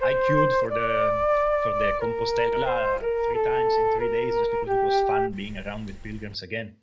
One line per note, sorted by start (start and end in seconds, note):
0.00 0.67 C5
0.69 2.00 D5
2.00 2.65 A#4
2.65 2.99 C5
3.01 3.34 A#4
3.34 3.98 A4
3.98 4.65 A#4
4.65 5.32 G4